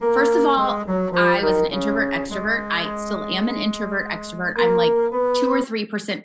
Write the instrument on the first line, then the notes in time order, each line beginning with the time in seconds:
bassoon
0.00 A#3
0.57 G#3
0.86 F#3
1.11 F3
1.40 D#3
1.69 C#3
2.30 G#3
4.55 A#3
5.10 B3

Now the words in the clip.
First of all, I was an introvert extrovert. I still am an introvert extrovert. I'm like two or 3%